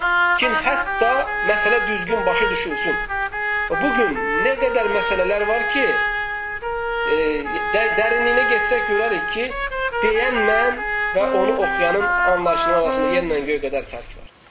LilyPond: \new Staff \with { instrumentName = "oboe" } { \time 4/4 \tempo 4 = 145 f'4 dis'8 f'8 g'4 gis'4~ | gis'4 ais'4. gis'4 g'8 | gis'4 g'4 a'4 ais'4~ | ais'4 gis'2. |
ais'2 gis'2~ | gis'2. cis''8 c''8 | ais'8 gis'8 g'4 gis'4 c'4 | g'4 f'4 e'4 c'4 | }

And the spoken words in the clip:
Kin hətta məsələ düzgün başa düşülsün. Və bugün nə qədər məsələlər var ki, e, dərinliyinə getsək görərik ki, deyənlə və onu oxuyanın anlayışının arasında yerlə göy qədər fərq var.